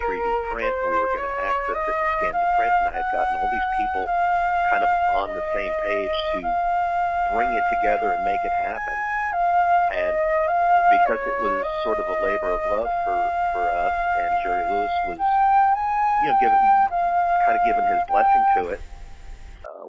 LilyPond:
\new Staff \with { instrumentName = "flute" } { \time 4/4 \tempo 4 = 103 ais'4 c''4 cis''4 dis''4 | f''4 fis''2 f''4~ | f''4 dis''2 f''4~ | f''2. gis''4 |
f''4 dis''4 f''4 cis''4 | dis''2 f''2~ | f''2 g''4 gis''4 | g''4 f''2 g''4 | }